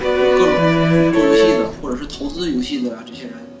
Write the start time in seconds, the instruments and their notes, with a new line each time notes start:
0.00 cello B3, viola F#4, violin B4 D5
0.56 cello E3, viola E4
1.13 cello A3, violin A4 C#5